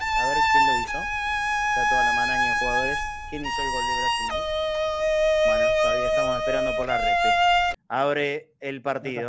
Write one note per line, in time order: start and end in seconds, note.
0.00 0.86 A5
0.87 3.44 G#5
3.44 4.29 A#5
4.29 6.86 D#5
6.88 7.74 F5